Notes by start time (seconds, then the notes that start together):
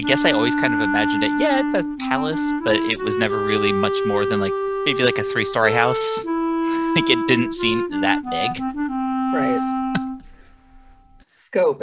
0.00 D4
1.97 C4
2.29 D4
2.60 E4
2.96 F#4
3.26 G4
5.59 A4
6.24 E4
7.56 F4
7.88 D4
8.21 B3
8.55 C4
8.74 D4
8.88 C4